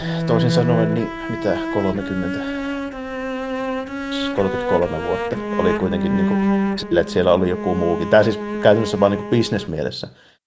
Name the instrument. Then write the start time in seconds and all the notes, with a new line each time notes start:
cello
0.00 E3
0.98 E4
1.97 C#4
2.92 C4
3.87 C#4
4.39 B3
4.83 A#3
5.34 G#3
5.80 G3
6.77 G#3